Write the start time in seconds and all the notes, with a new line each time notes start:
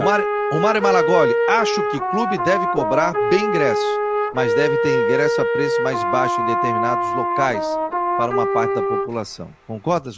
0.00 G#4
0.79 A#4
1.57 G#4
1.98 F#4
2.37 F4
2.78 D#4
3.13 G#4
4.35 A#4
5.91 F4
7.52 D#4
7.91 F4
8.30 G4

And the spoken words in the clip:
O, Mar, o Mário Malagoli, acho que clube deve cobrar bem ingresso, mas deve ter ingresso a preço mais baixo em determinados locais para uma parte da população. Concordas,